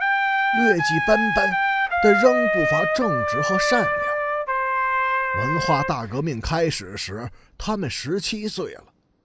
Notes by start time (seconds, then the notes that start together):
0.00 G5
0.77 G#5
1.51 G5
1.90 F5
2.25 D#5
3.00 D5
4.47 C5